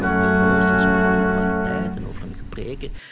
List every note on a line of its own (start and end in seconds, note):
0.00 1.98 F#2
0.00 1.98 A3
0.00 1.98 C#4
0.00 1.99 F#4